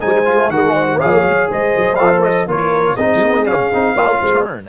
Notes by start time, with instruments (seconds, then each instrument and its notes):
0.00 tuba G#3, trombone D#4, horn C5, trumpet G#5
0.25 trombone F4
0.49 tuba D#3, trombone F#4, horn A#4, trumpet F#5
0.73 horn C5
1.00 tuba F3, trombone G#4, horn C#5, trumpet F5
1.23 tuba F#3
1.48 tuba G#3, horn C5, trumpet D#5
1.77 tuba F#3
1.95 tuba F3, trombone A4, trumpet F5
2.23 trumpet D#5
2.46 tuba A#3, trombone F4, horn A#4, trumpet C#5
2.96 tuba C4, trombone D#4, horn G#4, trumpet D#5
3.46 tuba C#4, trombone C#4, trumpet F5
3.73 tuba C4, trombone D#4
3.95 tuba A#3, trombone F4, horn C#5
4.21 tuba G#3, horn C5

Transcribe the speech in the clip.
but if you're on the wrong road, progress means doing an about turn